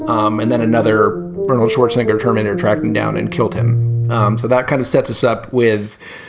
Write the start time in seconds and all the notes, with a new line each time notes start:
0.00 D#4
0.55 D#3
0.78 D#4
0.92 A3
1.12 F3
1.35 G3
1.57 A3
1.78 A#3
2.03 A3
2.21 G3
2.51 F3
2.72 D#3
3.11 F3
3.56 A#2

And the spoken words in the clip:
Um, and then another Arnold Schwarzenegger Terminator tracked him down and killed him. Um, so that kind of sets us up with